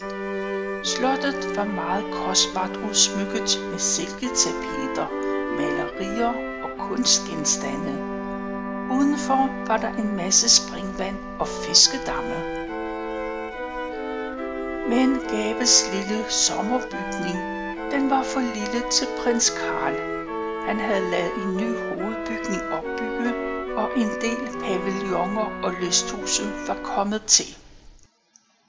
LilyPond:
<<
  \new Staff \with { instrumentName = "trumpet" } { \time 4/4 \tempo 4 = 71 d''2~ d''8 c''8 b'4~ | b'4 c''4 d''4 e''4 | d''1~ | d''2 g''4 fis''4~ |
fis''4 e''4 fis''2 | g''8 a''8 fis''2 e''4 | cis''4. d''8 e''4 fis''8 e''8 | d''4 cis''2 b'4 | }
  \new Staff \with { instrumentName = "violin" } { \time 4/4 b'4 a'8 g'8 a'4 g'4~ | g'4 f'8 e'8 d'4 g'4~ | g'1~ | g'4. a'8 b'4 c''4 |
b'8 a'8 g'4 c''4 b'4~ | b'4 c''4 b'8 a'8 gis'4 | a'2 b'4 fis'4~ | fis'4 g'4 fis'2 | }
  \new Staff \with { instrumentName = "viola" } { \time 4/4 g'4 d'2.~ | d'4 c'4 g'8 f'8 e'8 c'8 | b1~ | b2 e'2 |
dis'4 e'2 dis'4 | e'2 dis'4 e'4~ | e'4 fis'4 e'4 cis'4 | b2~ b8 ais8 d'4 | }
  \new Staff \with { instrumentName = "bassoon" } { \time 4/4 g4 fis2 g4~ | g4 a4 b4 c'4 | g1~ | g4. fis8 e4 a4 |
b8 c'4 b8 a4 b8 a8 | g4 a4 b4 e4 | a4 gis8 fis8 gis4 ais4 | b4 e4 fis4 b,4 | }
>>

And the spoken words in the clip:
Slottet var meget kostbart udsmykket med silketapeter, malerier og kunstgenstande. Udenfor var der en masse springvand og fiskedamme. Men Gabes lille sommerbygning, den var for lille til prins Karl. Han havde lavet en ny hovedbygning opbygge, og en del pavilloner og lysthuse var kommet til.